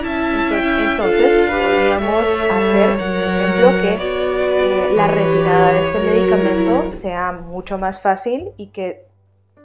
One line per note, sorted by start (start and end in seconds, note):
0.00 0.99 C#4
0.00 0.98 E4
0.00 1.02 E5
0.00 0.51 A5
0.51 1.00 G5
0.99 1.98 D4
0.99 1.51 F4
0.99 1.48 A4
0.99 1.98 F5
1.48 2.00 G4
1.48 1.97 B4
1.98 2.49 A3
1.98 2.97 A4
1.98 4.47 C#5
1.98 2.96 E5
2.49 2.98 G3
2.97 3.96 F#3
2.97 3.95 A#4
2.97 3.97 F#5
3.96 4.94 B3
3.96 4.95 F#4
3.96 4.96 D5
4.48 5.94 B4
4.94 5.93 E3
4.94 5.94 G4
4.94 6.93 C#5
5.93 6.91 F#3
5.93 6.41 F#4
5.93 6.93 A#4
6.41 6.90 E4